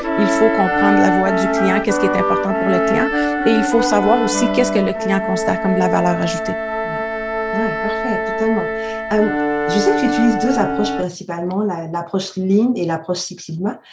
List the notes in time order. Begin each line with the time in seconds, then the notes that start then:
0.00 C#4 E4 A4 E5
0.62 D4 F#5
1.23 A3 C#4 E5
1.55 G4
1.85 B3 D4 F#4 D5
2.15 D4 G4
2.46 A3 C#4 A4 E5
3.09 D4 F#5
3.38 C#4
3.69 B3 B4
4.01 A3
4.31 G3 E5
4.92 A3 C#4 A4
9.18 D3 D4 F#5
10.42 C#4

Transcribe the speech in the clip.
Il faut comprendre la voix du client, qu'est-ce qui est important pour le client, et il faut savoir aussi qu'est-ce que le client considère comme de la valeur ajoutée. Ouais, ouais parfait, totalement. Euh, je sais que tu utilises deux approches principalement, l'approche Lean et l'approche Six Sigma.